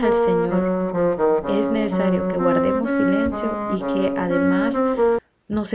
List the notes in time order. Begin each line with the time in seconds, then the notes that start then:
0.01 A#3
0.50 F#3
0.92 F3
1.17 D#3
1.42 C#3
1.90 F#3
2.37 C4
2.83 C#4
3.30 G#3
3.79 C#3
4.28 C#4
4.72 C4
4.96 A#3